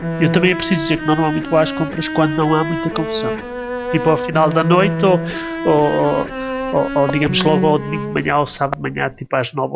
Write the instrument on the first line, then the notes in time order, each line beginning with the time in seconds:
cello
0.00 E3
0.49 E4
0.97 D#4
1.43 C#4
1.94 D#4
2.44 E4
2.90 A3
3.39 B3
4.32 E3
5.32 E4
5.81 D#4
6.03 C#4
6.28 C4
6.76 C#4
7.26 F#3
7.74 G#3